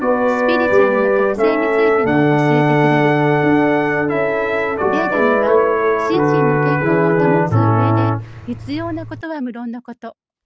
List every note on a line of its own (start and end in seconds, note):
0.00 0.68 B3
0.00 0.69 F#4
0.00 1.37 B4
0.00 1.36 D5
0.69 1.36 G3
0.69 1.35 G4
1.35 2.04 A3
1.35 2.03 C#4
1.35 5.09 A4
1.35 2.06 E5
2.03 3.41 D3
2.03 4.07 D4
2.03 4.09 F#5
3.43 4.11 D4
4.07 4.79 C#4
4.07 4.75 E4
4.07 4.77 E5
4.77 5.13 F#3
4.77 5.13 F#4
4.77 5.45 D5
5.09 5.46 G#3
5.09 6.12 E4
5.09 5.78 B4
5.46 6.12 A3
5.46 6.14 C#5
5.80 6.78 A4
6.12 6.80 D3
6.12 6.80 F#4
6.12 7.51 B4
6.78 7.49 E3
6.78 7.17 E4
6.78 7.46 G#4
7.17 7.51 D4
7.49 8.18 A2
7.49 8.21 C#4
7.49 8.20 E4
7.49 8.19 A4